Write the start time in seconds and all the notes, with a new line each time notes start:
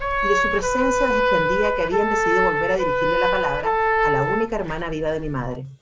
0.00 C#5
0.61 B4
1.91 A4
2.78 B4
3.64 A4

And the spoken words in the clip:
y de su presencia desprendía que habían decidido volver a dirigirle la palabra a la única hermana viva de mi madre.